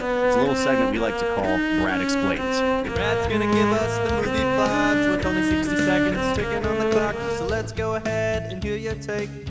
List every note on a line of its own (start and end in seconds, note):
0.00 0.46 B3
0.46 0.93 C4
0.96 1.43 A#3
1.45 1.89 D#4
1.89 2.36 C#4
2.37 2.84 C4
2.87 3.30 A#3
3.30 3.76 G#3
3.76 4.23 A#3
4.25 4.72 C4
4.72 5.19 D4
5.22 5.66 D#4
5.66 6.13 D4
6.15 6.39 C4
6.40 6.62 A#3
6.62 7.09 A3
7.09 7.56 A#3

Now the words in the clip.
It's a little segment we like to call Brad Explains. Brad's gonna give us the movie plot with only 60 seconds ticking on the clock. So let's go ahead and hear your take